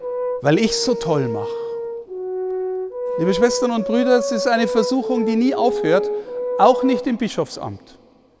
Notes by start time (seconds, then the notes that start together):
0.00 B4
0.42 A#4
2.07 F#4
2.90 B4
3.74 C#5
4.54 B4
4.98 A4
5.39 G#4
6.25 B4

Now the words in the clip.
weil ich so toll mache. Liebe Schwestern und Brüder, es ist eine Versuchung, die nie aufhört, auch nicht im Bischofsamt